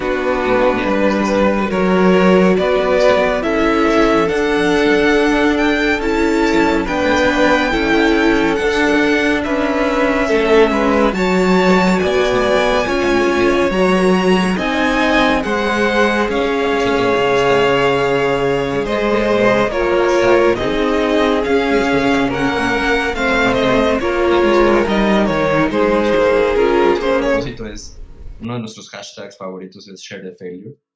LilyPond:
<<
  \new Staff \with { instrumentName = "violin" } { \time 4/4 \tempo 4 = 70 b'2 cis''4 d''4 | e''4 fis''4. g''8 a''4 | g''2 fis''4 e''4~ | e''4 a''4 gis''2 |
ais''4 gis''4 fis''4 f''4~ | f''2 dis''4 cis''4 | dis''4 f''4 fis''4 f''8 dis''8 | cis''4 dis''8 cis''8 c''4 ais'8 c''16 cis''16 | }
  \new Staff \with { instrumentName = "violin" } { \time 4/4 fis'4 b'4 ais'4 b'4 | a'1 | b'4 a'2 b'4 | a'8 b'8 cis''4 d''4 cis''4~ |
cis''4 dis''4 c''4 cis''4~ | cis''2 c''4 ais'4 | gis'2 ais'4 c''4 | ais'2 gis'2 | }
  \new Staff \with { instrumentName = "viola" } { \time 4/4 d'2 fis'2 | e'4 d'2 e'4 | d'4 e'4 d'2 | cis'4 fis'2 f'4 |
fis'4 dis'4 gis'2~ | gis'2. f'4 | dis'4 cis'2 c'4 | f'4 dis'2 f'8 cis'8 | }
  \new Staff \with { instrumentName = "cello" } { \time 4/4 b4 g4 fis4 b4 | cis'4 d'2 cis'4 | b4 cis'4 d'4 cis'4 | a8 gis8 fis4 b4 cis'4 |
fis4 c'4 gis4 cis'4 | cis2 gis4 ais4 | c'4 cis'4 ais4 a4 | ais8 gis8 g8 dis8 gis8 ais8 cis'8 ais8 | }
>>